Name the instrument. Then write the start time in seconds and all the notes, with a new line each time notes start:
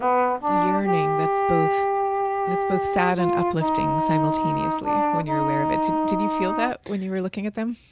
saxophone
0.00 B3
0.40 D4
0.82 G4
3.12 F4
3.56 D#4
4.81 D4
5.24 D#4